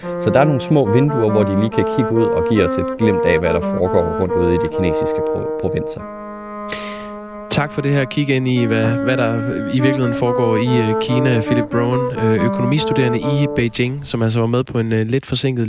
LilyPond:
\new Staff \with { instrumentName = "bassoon" } { \time 4/4 \tempo 4 = 141 f2 ais8 a8 g4 | a4 ais4 c'4 ais4 | a8 g8 a4 ais4 dis4~ | dis2 gis2~ |
gis1 | cis'2. d'8 cis'8 | b4 a4 d4 d'8 cis'8 | b8 a8 g4 a4 d4 | }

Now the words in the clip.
Så der er nogle små vinduer, hvor de lige kan kigge ud og give os et glimt af, hvad der foregår rundt ude i de kinesiske provinser. Tak for det her kig ind i, hvad, hvad der i virkeligheden foregår i uh, Kina. Philip Brown, uh, økonomistuderende i Beijing, som altså var med på en uh, lidt forsinket